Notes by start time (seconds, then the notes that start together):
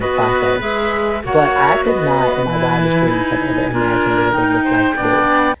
0.00 B3 F#4 B4 D#5
0.59 G#3 G#4 E5
1.23 A#3 F#4 C#5 F#5
1.67 E5
1.84 B3 B4 D#5
2.46 E3 E4 G#5
3.09 D#4
3.71 D4 F4 A#4
4.32 D#4 G5
4.64 C5
4.95 B3 D4 D5